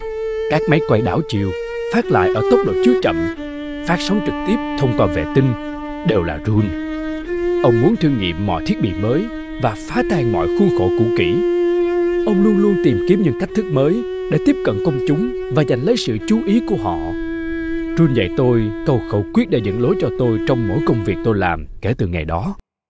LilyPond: \new Staff \with { instrumentName = "viola" } { \time 4/4 \tempo 4 = 89 a'2 ais'4 fis'8 g'8 | fis'8 e'8 d'2.~ | d'4.~ d'16 dis'4 f'4 dis'16~ | dis'2~ dis'8. f'4~ f'16~ |
f'1 | fis'1 | e'1~ | e'4 fis'4 e'2 | }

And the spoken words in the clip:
Các máy quay đảo chiều phát lại ở tốc độ chiếu chậm, phát sóng trực tiếp thông qua vệ tinh đều là run. Ông muốn thử nghiệm mọi thiết bị mới và phá tan mọi khuôn khổ cũ kỹ. Ông luôn luôn tìm kiếm những cách thức mới để tiếp cận công chúng và giành lấy sự chú ý của họ. Run dạy tôi câu khẩu quyết để dẫn lối cho tôi trong mỗi công việc tôi làm kể từ ngày đó.